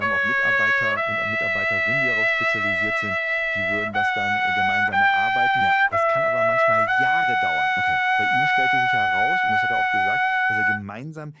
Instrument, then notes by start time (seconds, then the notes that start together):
trumpet
0.00 C#5
0.96 E5
3.93 F#5
4.92 G5
5.91 E5
6.87 F#5